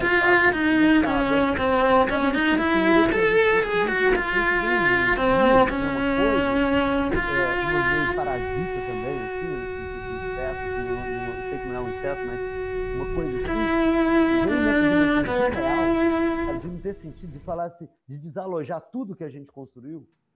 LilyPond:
\new Staff \with { instrumentName = "cello" } { \time 4/4 \tempo 4 = 116 f'4 dis'4 cis'4 c'4 | cis'8 dis'8 e'4 a'4 gis'8 fis'8 | f'2 c'4 cis'4~ | cis'4.~ cis'16 f'2 fis'16~ |
fis'1~ | fis'1~ | fis'2 e'2 | d'4. b8 e'2 | }